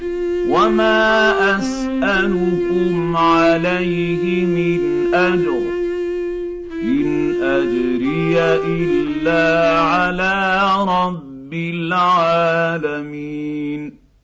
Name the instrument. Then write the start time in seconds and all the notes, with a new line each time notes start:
viola
0.00 F4
1.06 G4
1.57 C4
2.14 F4
3.16 E4
3.68 F4
6.70 E4
6.98 F4
8.04 G4
8.78 F4
9.07 D#4
9.61 D4